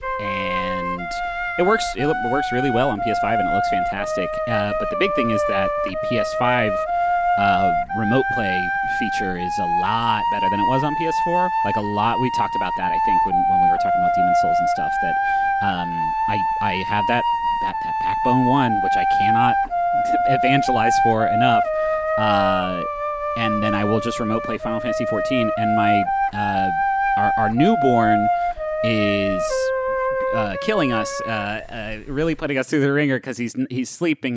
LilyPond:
\new Staff \with { instrumentName = "flute" } { \time 4/4 \tempo 4 = 61 c''4 f''4 fis''4 f''4 | dis''4 d''4 dis''4 f''4 | g''4. gis''8 ais''4 a''4 | ais''4 a''8 g''8 f''4 g''4 |
a''4 ais''4 a''4 g''4 | f''4 g''8 f''8 dis''4 d''4~ | d''4 dis''4 f''8 g''16 gis''16 g''4 | f''4 dis''4 c''4 cis''4 | }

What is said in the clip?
and it works. It works really well on PS5, and it looks fantastic. Uh, but the big thing is that the PS5 uh, remote play feature is a lot better than it was on PS4. Like a lot, we talked about that. I think when, when we were talking about Demon Souls and stuff. That um, I I have that that that Backbone one, which I cannot evangelize for enough. Uh, and then I will just remote play Final Fantasy 14. And my uh, our our newborn is uh, killing us, uh, uh, really putting us through the wringer because he's he's sleeping